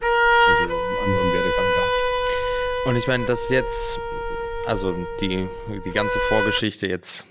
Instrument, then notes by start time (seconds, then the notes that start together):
oboe
0.01 A#4
0.68 B4
3.31 A#4
5.94 B4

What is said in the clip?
also einen anderen Werdegang gehabt. Und ich meine, das jetzt, also die, die ganze Vorgeschichte jetzt